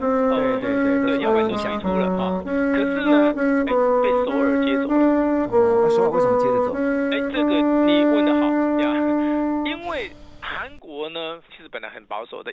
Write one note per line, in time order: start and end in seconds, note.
0.00 0.60 C4
0.60 1.22 C#4
1.22 1.49 A3
1.49 1.80 G#3
1.82 2.43 F#3
2.44 3.03 C#4
3.03 3.34 D4
3.35 3.65 C#4
3.66 4.26 B3
4.26 4.87 C#4
4.87 5.48 D4
5.50 6.10 A#3
6.10 6.71 B3
6.71 7.32 C#4
7.34 9.79 D4